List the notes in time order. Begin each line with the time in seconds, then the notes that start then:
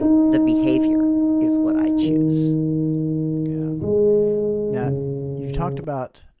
0.00 D#4
2.03 D#3
3.81 G#3
4.82 C#3